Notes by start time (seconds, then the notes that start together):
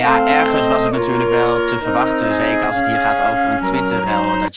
0.00 A3 C4 C5 F5
0.50 D#5
0.91 A#3 F4 A#4 C#5
1.80 C4 D#4 D#5
2.28 G#4
2.70 C#4 F5
3.60 F#3 A#4 A#5
4.05 D#4 C5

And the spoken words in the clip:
ja, ergens was het natuurlijk wel te verwachten, zeker als het hier gaat over een Twitter-rel, dat,